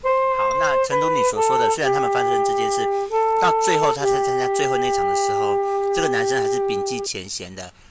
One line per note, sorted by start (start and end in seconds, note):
0.03 0.89 C5
0.89 1.33 B4
1.34 1.78 A4
1.80 3.09 G4
3.09 3.97 A4
3.98 7.06 G4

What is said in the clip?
好，那诚如你所说的，虽然他们发生这件事，到最后他在参加最后那场的时候，这个男生还是摒弃前嫌的。